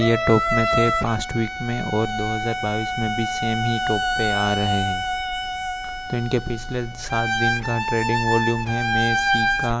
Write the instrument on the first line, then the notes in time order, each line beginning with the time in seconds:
violin
0.00 E5
1.06 F#5
7.09 G5
7.63 A5
8.66 G5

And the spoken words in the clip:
ये टॉप में थे पास्ट वीक में, और 2022 में भी सेम ही टॉप पे आ रहे हैं। तो इनके पिछले सात दिन का ट्रेडिंग वॉल्यूम है। मे सी का